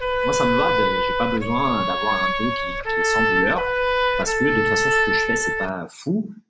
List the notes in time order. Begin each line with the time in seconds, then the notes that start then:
0.00 B4
1.40 C#5
2.84 A4
3.56 B4
4.25 A4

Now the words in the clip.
moi ça me va. J'ai pas besoin d'avoir un dos qui, est sans douleur parce que de toute façon ce que je fais c'est pas fou